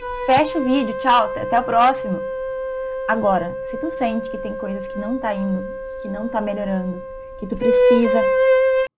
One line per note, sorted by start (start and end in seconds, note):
0.00 0.41 B4
0.41 7.59 C5
7.60 8.02 B4
8.03 8.87 C5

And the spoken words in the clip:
fecha o vídeo, tchau, até o próximo. Agora, se tu sente que tem coisas que não tá indo, que não tá melhorando, que tu precisa,